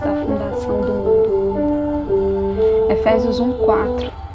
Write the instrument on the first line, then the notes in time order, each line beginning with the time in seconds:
tuba
0.00 D4
0.28 C#4
0.50 B3
1.04 A3
1.28 G3
1.54 D4
2.08 G3
2.55 A3
3.08 B3
3.58 A3
3.82 B3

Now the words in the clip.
da fundação do mundo. Efésios 1:4